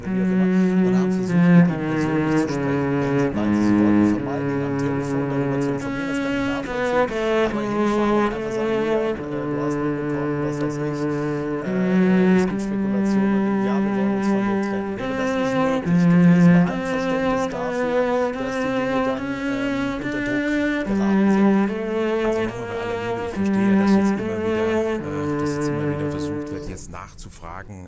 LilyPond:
\new Staff \with { instrumentName = "cello" } { \time 4/4 \tempo 4 = 72 fis4. f8 dis4 cis4 | gis,4 cis2 cis'4 | b8 a8 gis4 a4 d4~ | d2 fis4 g4~ |
g2 c'4 f4 | c'4 b4 c'4 cis'4 | d'4 g4 a4 ais4 | g4 a4 d2 | }